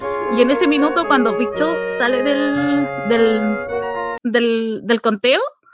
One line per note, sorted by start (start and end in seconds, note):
0.00 0.24 C#4
0.00 0.74 F4
0.00 0.52 G#4
0.00 1.51 C#5
0.27 0.51 C4
0.51 1.02 A#3
0.51 0.75 A#4
0.75 1.00 F#4
0.75 1.01 C5
1.01 1.53 G#3
1.01 1.53 G#4
1.01 2.03 C#5
1.51 2.03 F#3
1.51 2.02 A#4
1.51 2.52 D#5
2.02 2.54 G#3
2.02 3.67 G#4
2.02 2.55 C5
2.54 3.16 C#3
2.54 4.18 C#5
2.54 3.68 F5
3.16 3.67 B3
3.68 4.18 A#3
3.68 3.94 F#4
3.68 3.81 F#5
3.81 4.18 A#5
3.94 4.18 F4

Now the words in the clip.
Y en ese minuto, cuando Big Show sale del, del, del, conteo,